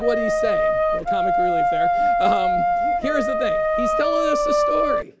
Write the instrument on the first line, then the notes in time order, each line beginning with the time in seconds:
flute
0.00 D#5
1.04 F5
3.02 D#5
4.01 D5